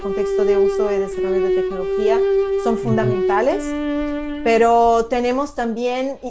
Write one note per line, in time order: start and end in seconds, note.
0.00 1.12 G4
1.12 1.70 F#4
1.70 2.87 G4
2.87 3.45 F#4
3.48 4.65 D4